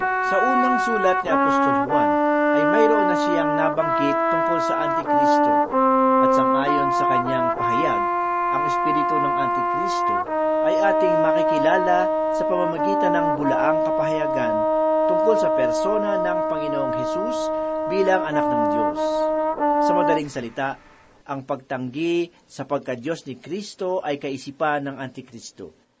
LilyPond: \new Staff \with { instrumentName = "trombone" } { \time 4/4 \tempo 4 = 95 fis'2 cis'4 d'4~ | d'2 e'2 | d'4 c'4. f'4 e'8 | f'1~ |
f'16 dis'2.~ dis'8.~ | dis'16 d'4 dis'2~ dis'8.~ | dis'1~ | dis'4 d'4 dis'4 d'4 | }